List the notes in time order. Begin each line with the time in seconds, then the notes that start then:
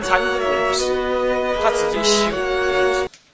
0.00 A#3 F#4 C#5 F#5
0.40 E5
0.78 B3 B4 D#5
1.54 A#3 G#4
1.94 G#3 E5
2.30 A#3 F#4 C#5 F#5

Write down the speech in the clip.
禅不闻不思，他直接修入手。